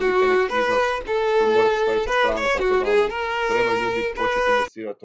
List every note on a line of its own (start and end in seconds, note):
0.00 0.49 F#4
0.49 1.01 B4
1.06 2.06 A4
2.06 2.32 B4
2.37 2.59 C#5
2.59 2.84 F#4
2.84 3.09 G#4
3.09 4.13 A#4
4.16 4.67 B4